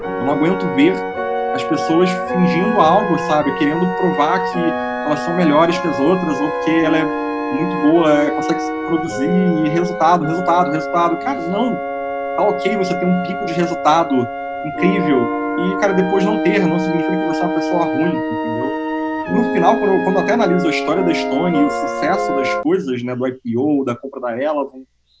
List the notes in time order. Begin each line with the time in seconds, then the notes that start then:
0.00 F#3 C#4 A#4 F#5
1.13 A#3 F#4 C#5
2.26 B3 B4 G#5
2.83 F3 F4
3.40 F#3 F#4 A#4 A#5
4.52 B3 D#5 G#5
5.64 C#4 F4 C#5
6.25 B4
6.79 D4 A#4
7.89 D#4 F#4 F#5
9.07 G#3 G#4 C5
10.19 C#4 C#5 F5
14.73 D4 F4 A#4
15.84 D#4 G5
18.12 A#5
19.25 C4 G#4 G#5
20.35 C#4 F5
20.95 C4 D#4
21.49 A#3 F4 C#5
22.08 G#3 C5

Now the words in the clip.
Eu não aguento ver as pessoas fingindo algo, sabe? Querendo provar que elas são melhores que as outras, ou porque ela é muito boa, é, consegue produzir resultado, resultado, resultado. Cara, não. Tá ok você ter um pico de resultado incrível e, cara, depois não ter, não significa que você é uma pessoa ruim, entendeu? E no final, quando, quando eu até analiso a história da Stone e o sucesso das coisas, né, do IPO, da compra da Eleven,